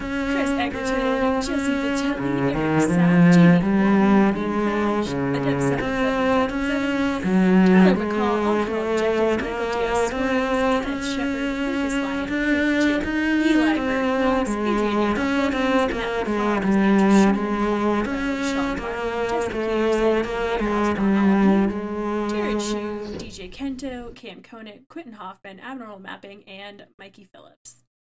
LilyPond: \new Staff \with { instrumentName = "cello" } { \time 4/4 \tempo 4 = 83 cis'4 c'4 cis'4 cis8 dis8 | f4 g4 gis4 cis4 | c'4 cis'4 fis4 gis4 | a4 ais4 c'4 cis'4~ |
cis'4 d'4 dis'4 c'4 | gis4 cis'8 c'8 ais8 gis8 g4 | gis4 cis'4 ais4 a4 | ais8 gis8 g4 gis2 | }